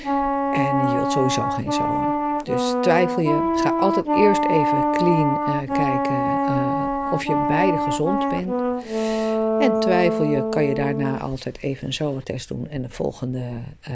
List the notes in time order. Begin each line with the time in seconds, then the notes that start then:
0.00 C#4
1.63 D4
2.44 B3
3.22 E4
4.02 D4
5.64 C#4
7.23 D4
8.00 C#4
8.44 B3
8.83 A3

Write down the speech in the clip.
En je wilt sowieso geen SOA. Dus twijfel je, ga altijd eerst even clean uh, kijken of je beide gezond bent. En twijfel je, kan je daarna altijd even een SOA-test doen en de volgende